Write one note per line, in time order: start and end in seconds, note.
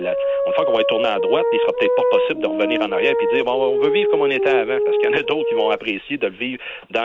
0.00 1.15 C#5
1.15 1.73 A#4
1.73 2.31 B4
2.33 2.88 D#4
2.88 3.46 A#4
3.50 4.35 G#4
4.35 4.63 G4
4.63 5.22 G#4
5.22 5.80 A#4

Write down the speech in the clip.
la, une fois qu'on va être tourné à droite, il sera peut-être pas possible de revenir en arrière et dire bon on veut vivre comme on était avant parce qu'il y en a d'autres qui vont apprécier de vivre dans